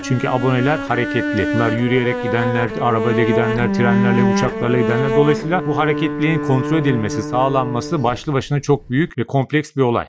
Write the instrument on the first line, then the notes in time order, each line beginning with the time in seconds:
cello
0.00 C#4
0.90 D4
1.78 B3
2.68 A3
3.59 G3
4.49 A3
5.41 D3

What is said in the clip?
Çünkü aboneler hareketli. Bunlar yürüyerek gidenler, arabayla gidenler, trenlerle, uçaklarla gidenler. Dolayısıyla bu hareketliğin kontrol edilmesi, sağlanması başlı başına çok büyük ve kompleks bir olay.